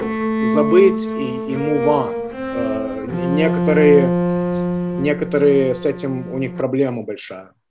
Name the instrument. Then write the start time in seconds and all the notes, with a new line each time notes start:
double bass
0.00 A3
1.55 A#3
2.32 C4
3.10 F3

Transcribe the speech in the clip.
забыть и, и move on. Э, некоторые, некоторые с этим у них проблема большая